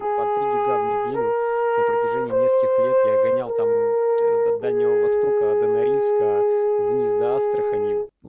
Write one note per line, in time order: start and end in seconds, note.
0.00 1.14 G#4
1.14 2.29 A#4
2.30 3.45 C5
3.46 4.61 A#4
4.61 8.07 G#4